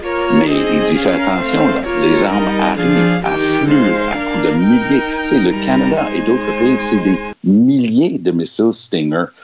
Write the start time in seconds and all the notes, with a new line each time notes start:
0.00 A#3 F4 A#4 C#5
0.46 C4 D#4 G#4 D#5
0.91 C#4 F5
1.17 A#4
1.36 A3 C4 C5
1.83 A#3 F4 A#4 C#5
2.06 G#3
2.29 G3 D#4 D#5
2.75 F3 D4 G#4 F5
3.22 D#3 D#4 G4 G5
3.65 G#3 C5 F5
4.11 A#3 D4 A#4
4.58 D#4 G5
5.51 G3 A#5
5.96 G#3 C5 G#5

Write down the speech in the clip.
Mais il dit, fais attention, là, les armes arrivent, affluent à coups de milliers. Tu sais, le Canada et d'autres pays, c'est des milliers de missiles Stinger